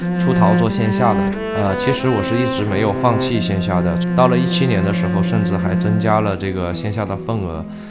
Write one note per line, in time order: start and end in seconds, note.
0.00 0.66 F3
0.66 1.32 G3
1.34 1.65 A3
1.65 1.97 B3
1.97 2.64 C4
2.66 3.32 C3
3.32 6.32 F3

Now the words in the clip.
出逃做线下的。呃，其实我是一直没有放弃线下的，到了一七年的时候，甚至还增加了这个线下的份额，